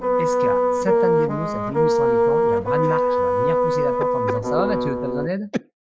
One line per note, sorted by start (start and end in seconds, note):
0.00 0.85 B3
0.85 1.28 A#3
1.28 1.72 G#3
1.73 2.61 A#3
2.64 4.40 B3
4.41 5.27 B2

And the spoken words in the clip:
est-ce qu'à Sainte-Anne-d'Evenos, avec 1800 habitants, il y a Brad Mark qui va venir pousser la porte en disant, ça va, Mathieu, t'as besoin d'aide?